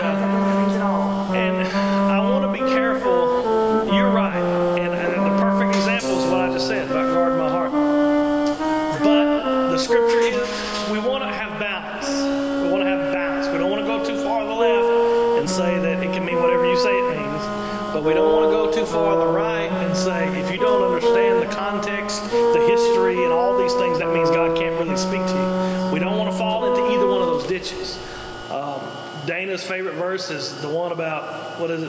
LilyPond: \new Staff \with { instrumentName = "bassoon" } { \time 4/4 \tempo 4 = 70 g4. fis8 g4 c'8 b8 | a8 g8 f4 g4 c4 | c'4 d'4 dis'8 d'8 c'8 ais8 | gis2 cis'2~ |
cis'4 ais4 fis4 b4 | gis4 dis4 e4 fis4 | b8 ais8 gis4 ais4 b4 | e4 fis2 b4 | }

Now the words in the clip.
not exactly what it means at all. And I want to be careful. You're right. And, and the perfect example is what I just said about guarding my heart. But the scripture is we want to have balance. We want to have balance. We don't want to go too far to the left and say that it can mean whatever you say it means. But we don't want to go too far to the right and say if you don't understand the context, the history, and all these things, that means God can't really speak to you. We don't want to fall into either one of those ditches. Um, Dana's favorite verse is the one about what is it?